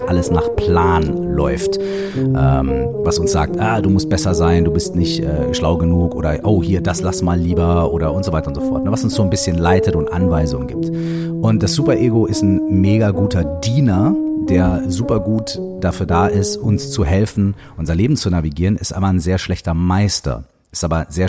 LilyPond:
\new Staff \with { instrumentName = "tuba" } { \time 4/4 \tempo 4 = 112 c'8 ais8 gis8 g8 f4 g4 | c4 ais8 gis8 g8 f8 dis4 | gis4 fis16 e8. b2 | e4 fis4 gis4 cis'4 |
c'4 cis'4 a4 b4 | e2 e'4 dis'4 | cis'8 b8 cis'4 dis'4 c'4 | cis'4 fis4 gis4 cis4 | }